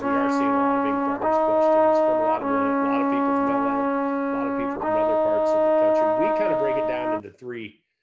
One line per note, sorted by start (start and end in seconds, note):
0.00 1.20 C#4
1.22 2.39 D#4
2.39 4.79 C#4
4.82 7.20 D#4